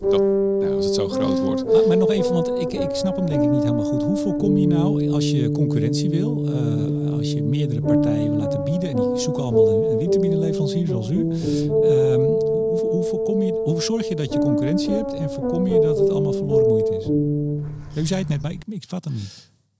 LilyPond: \new Staff \with { instrumentName = "tuba" } { \time 4/4 \tempo 4 = 109 g2 c'4 a4 | b4 cis'4 d'2 | d1~ | d2~ d16 d'4 cis'8.~ |
cis'16 b4 a4 g4. fis16~ | fis16 e8 d8 a2~ a8.~ | a2 d'4 cis'4 | b8 a8 g4 a4 d4 | }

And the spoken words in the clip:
dat, nou, als het zo groot wordt. Maar, maar nog even, want ik, ik snap hem denk ik niet helemaal goed. Hoe voorkom je nou, als je concurrentie wil, eh, als je meerdere partijen wil laten bieden, en die zoeken allemaal een, een windturbieneleverancier zoals u, ehm, hoe, hoe, voorkom je, hoe zorg je dat je concurrentie hebt en voorkom je dat het allemaal verloren moeite is? U zei het net, maar ik, ik vat hem niet.